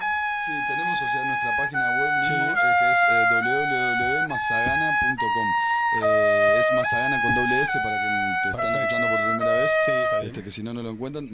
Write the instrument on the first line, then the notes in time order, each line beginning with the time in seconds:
trumpet
0.00 G#5
1.73 F#5
2.56 F5
3.41 F#5
4.29 G#5
5.17 A#5
6.01 D#5
6.83 G#5
7.68 F#5
8.57 E5
9.39 D#5